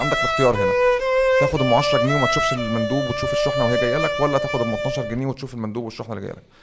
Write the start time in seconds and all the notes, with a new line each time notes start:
0.00 E5
0.53 B4
0.99 C5
1.56 D5
2.07 E5
2.57 D5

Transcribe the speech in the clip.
عندك الاختيار هنا. تاخد أم 10 جنيه وما تشوفش المندوب وتشوف الشحنة وهي جاية لك ولا تاخد أم 12 جنيه وتشوف المندوب والشحنة اللي جاية لك.